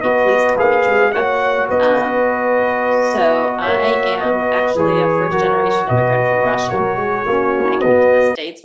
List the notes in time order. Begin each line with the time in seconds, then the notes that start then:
0.00 B3 F#4 B4 D#5
0.57 A#3 G#4 F5
0.86 G#3
1.12 A#3 F#4 C#5 F#5
1.68 B3 B4 D#5
3.61 A#3 C#5 E5
4.19 B3 B4 D#5
4.75 E3 G#4 C#5
5.30 F#3 F#4 A#4
5.87 B2 B4 D#5
6.43 B3
6.69 F#3 A#4 C#5
6.96 G#3 G#4
7.24 A#3 C#4 F#4
7.80 B3 D#5